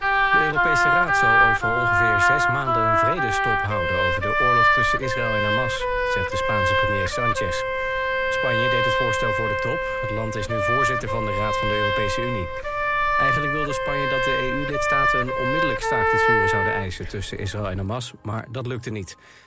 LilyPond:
\new Staff \with { instrumentName = "oboe" } { \time 4/4 \tempo 4 = 114 g'4 f'4 g'4 f'4~ | f'4 e'4 g'4 c''4 | d''4. c''4. b'4 | c''4. d''8 c''2~ |
c''1 | d''4 c''2. | d''2 c''2 | d''4 c''4 a'2 | }